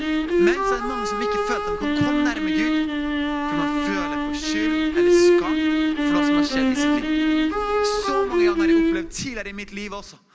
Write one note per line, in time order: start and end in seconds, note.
0.00 0.26 D#4
0.29 0.55 F4
0.55 0.79 G4
0.79 1.81 G#4
1.81 2.32 D4
2.35 2.87 D#4
2.87 4.41 D4
4.41 4.93 D#4
4.94 5.42 F4
5.42 5.94 D#4
5.96 6.48 D4
6.50 6.75 C4
6.75 7.00 D4
7.01 7.50 D#4
7.50 8.02 G#4
8.03 8.29 G4
8.32 8.55 F4
8.55 9.06 E4